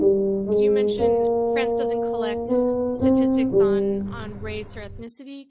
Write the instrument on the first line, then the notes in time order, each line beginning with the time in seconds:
tuba
0.00 G3
0.46 G#3
0.98 A#3
2.48 B3
3.00 C4
3.51 G3